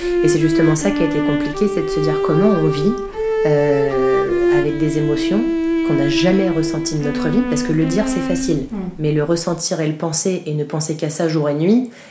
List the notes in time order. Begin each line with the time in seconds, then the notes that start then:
0.00 F4
0.39 E4
0.80 D4
1.53 G4
3.13 A4
3.90 G4
4.28 F4
4.66 E4
7.00 B3
7.80 C4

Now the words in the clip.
Et c'est justement ça qui a été compliqué, c'est de se dire comment on vit euh, avec des émotions qu'on n'a jamais ressenties de notre vie, parce que le dire c'est facile, mm. mais le ressentir et le penser et ne penser qu'à ça jour et nuit,